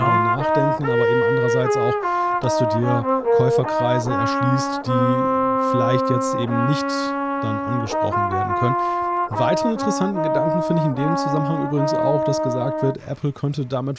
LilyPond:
\new Staff \with { instrumentName = "trombone" } { \time 4/4 \tempo 4 = 148 f'4 dis'4 ais'2 | gis'4 f'4 dis'4 cis'8 c'8 | ais4 dis'4 cis'2 | c'1 |
cis'2.~ cis'8 dis'8 | f'8 fis'8 f'2 dis'4 | cis'4 dis'2 cis'4~ | cis'4 dis'2. | }